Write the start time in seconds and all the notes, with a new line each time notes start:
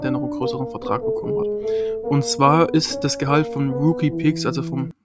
0.00 D4
0.41 A#3
0.82 B3
1.01 A3
1.22 G#3
1.62 A3
2.03 A#3
2.43 B3
2.89 C#4
3.27 A#3
3.69 B3
4.09 E3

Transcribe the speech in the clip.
der noch einen größeren Vertrag bekommen hat. Und zwar ist das Gehalt von Rookie Picks, also vom,